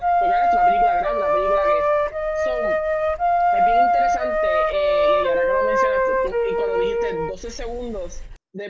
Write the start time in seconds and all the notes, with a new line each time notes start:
0.00 F5
1.03 D5
2.11 D#5
3.18 F5
4.18 D#5
4.72 D5
5.23 C5
6.31 A#4